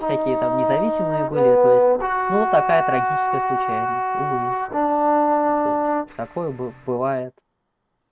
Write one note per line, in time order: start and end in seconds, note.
0.00 1.31 D#4
1.31 1.99 B3
2.01 4.70 F#4
4.72 6.07 D4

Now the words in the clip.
всякие там независимые были, то есть, ну, такая трагическая случайность, увы. Ну, то есть, такое бывает.